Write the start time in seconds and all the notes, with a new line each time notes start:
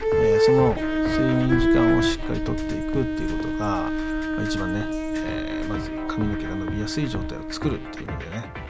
0.00 A4
0.75 D#4
1.48 E4
2.17 D#4